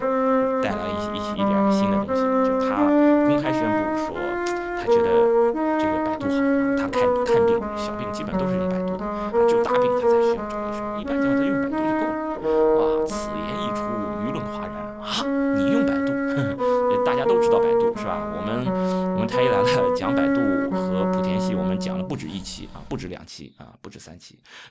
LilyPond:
\new Staff \with { instrumentName = "bassoon" } { \time 4/4 \tempo 4 = 87 c'4 gis4 g4 c'4 | d'4 dis'4 f'4 ais4 | dis'4 cis'4 b8 ais8 gis4 | fis4 gis8 ais8 b8 ais8 gis4 |
cis'4 dis'4 dis4 gis4~ | gis2 cis'2 | b4 ais4 gis4 fis4 | b4 cis'4 fis2 | }